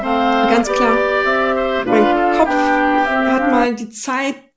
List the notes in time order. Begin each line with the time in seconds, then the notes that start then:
0.00 A3 C4 C5 F5
0.63 B3 G4 D5
1.24 C4 E5
1.55 C5
1.84 D4 F4 B4 F5
2.15 A4
2.44 B3 D4 G4 G5
3.05 C4 E5
3.37 D4 F5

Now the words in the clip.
ganz klar. Mein Kopf äh, hat mal die Zeit